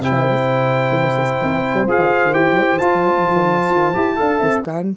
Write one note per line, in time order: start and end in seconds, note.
0.00 1.38 C3
0.00 1.86 E4
0.00 4.17 C5
0.00 1.88 G5
1.42 1.87 C4
1.87 2.32 F4
1.87 2.33 G#4
1.87 2.33 F5
2.32 2.78 E4
2.32 2.79 G4
2.32 2.78 G5
2.78 3.26 F4
2.78 3.94 F4
2.78 4.63 A5
3.26 3.69 F3
3.69 3.92 F4
3.94 4.19 E4
3.94 4.16 G4
4.16 4.40 D4
4.16 4.62 A4
4.16 4.39 F5
4.39 4.63 C4
4.39 4.62 E5